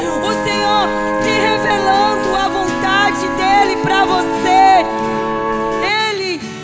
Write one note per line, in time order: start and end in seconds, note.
0.00 2.35 G#3
0.00 2.37 D#4
0.00 2.37 C5
0.00 3.54 G#5
2.37 4.72 C#4
2.37 5.89 E4
2.37 3.54 C#5
3.55 4.73 A4
3.55 5.89 A5
4.73 5.89 A3
4.73 5.89 C#5